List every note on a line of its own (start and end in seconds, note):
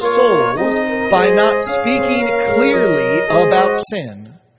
0.00 0.55 A#3
0.00 0.55 F4
0.00 0.57 A#4
0.00 0.56 C#5
0.56 1.12 C4
0.56 1.10 D#4
0.56 0.84 G#4
0.56 1.66 D#5
0.88 1.12 A#4
1.12 1.66 G#3
1.12 2.20 G#4
1.12 1.66 C5
1.66 1.93 C#4
1.66 3.29 C#5
1.66 2.72 F5
1.95 2.18 C4
2.18 2.45 A#3
2.18 3.27 A#4
2.47 2.72 G#3
2.72 3.27 F#3
2.72 3.81 D#5
3.27 3.83 G#3
3.27 3.54 G#4
3.27 3.83 C5
3.56 3.83 F#4